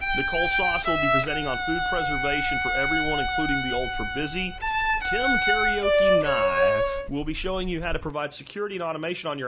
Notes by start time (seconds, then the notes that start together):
0.00 G5
0.84 E5
1.26 F#5
4.61 A5
5.00 F#5
5.82 D5
6.24 C#5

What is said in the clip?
Nicole Sauce will be presenting on food preservation for everyone, including the ultra busy. Tim Karaoke Nye will be showing you how to provide security and automation on your